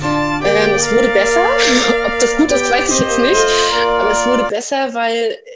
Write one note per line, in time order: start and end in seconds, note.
0.00 0.42 D4
0.00 0.40 F4
0.00 2.88 D5
0.00 0.41 A5
0.40 2.47 A#3
0.40 0.81 G4
0.40 0.82 G5
0.81 2.46 A#4
0.81 2.48 F5
2.48 2.89 B3
2.48 3.32 G4
2.48 2.88 G5
2.88 3.07 C4
2.88 3.69 C5
2.88 3.70 D#5
3.07 3.27 A#3
3.31 3.71 A3
3.31 4.49 F4
3.69 4.49 A#3
3.69 4.49 A#4
3.69 4.49 D5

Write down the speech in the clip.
Ähm, es wurde besser. Ob das gut ist, weiß ich jetzt nicht. Aber es wurde besser, weil